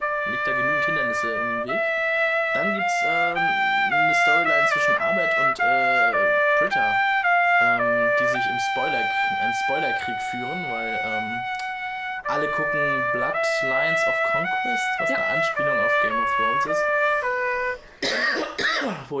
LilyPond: \new Staff \with { instrumentName = "trumpet" } { \time 4/4 \tempo 4 = 108 d''2. e''4~ | e''4 f''4 g''4 f''4 | e''8 d''8 e''4 f''4 d''4 | g''4 f''4 d''4 g''4~ |
g''2 fis''2~ | fis''2 d''2 | e''2 fis''4 e''4 | d''4 cis''4 d''4 b'4 | }